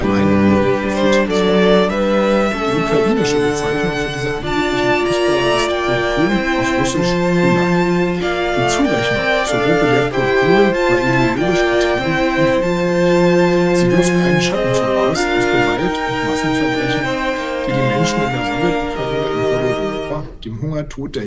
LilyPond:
<<
  \new Staff \with { instrumentName = "violin" } { \time 4/4 \tempo 4 = 95 b'4. c''8 d''4 e''4~ | e''4 fis''2 a''4 | ais''4 g''2 a''4~ | a''4 f''4 g''4 f''4 |
g''4 a''4 g''2 | a''2 gis''4 dis''4 | f''4 g''2. | f''2 dis''2 | }
  \new Staff \with { instrumentName = "violin" } { \time 4/4 g'2 a'4 b'4 | a'2. d''4~ | d''2 c''2~ | c''4 d''2. |
c''2 d''4 c''4~ | c''1 | ais'2. c''4~ | c''4 ais'2. | }
  \new Staff \with { instrumentName = "viola" } { \time 4/4 d'1 | cis'4 d'2 f'4~ | f'2 e'4 f'4~ | f'2 ais'4 a'4 |
g'4 f'8 e'8 f'4 e'4 | f'2. gis'8 g'8 | f'4 dis'2.~ | dis'4 d'4 g'2 | }
  \new Staff \with { instrumentName = "cello" } { \time 4/4 g,4 g4 fis4 g4 | a4 d2 d'4 | ais8 a8 ais4 c'4 f4~ | f4 ais8 a8 ais8 c'8 d'4 |
e'4 f'4 ais4 c'4 | f2. c'4 | d'4 dis'4. d'8 c'8 ais8 | gis4 ais4 dis2 | }
>>